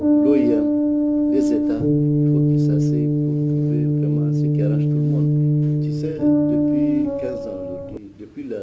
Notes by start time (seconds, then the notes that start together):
0.00 D4
1.80 D3
6.18 D4
7.03 C#4